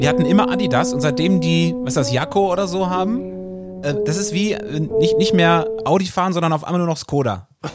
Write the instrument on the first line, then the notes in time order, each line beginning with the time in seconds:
tuba
0.00 B3
1.98 C#4
2.93 F#3
3.90 G#3
4.90 A3